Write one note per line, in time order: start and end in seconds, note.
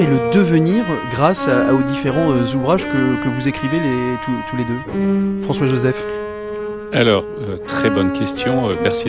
0.00 0.70 A#3
0.71 1.36 D#4
1.36 2.06 C#4
2.09 2.78 C4
2.80 3.48 D4
3.48 4.88 D#4
4.90 5.57 G3
5.57 7.66 G#3
7.66 8.36 C#4
8.36 8.71 B3
8.72 9.07 A#3